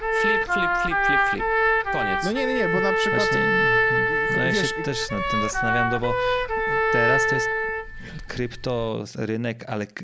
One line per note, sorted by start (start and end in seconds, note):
0.00 0.46 A4
0.47 0.90 F4
0.90 1.36 G4
1.38 1.84 A4
1.84 2.30 G4
2.34 5.08 A4
5.08 5.52 C#5
5.52 5.99 F#4
6.02 6.48 B4
6.48 7.87 A4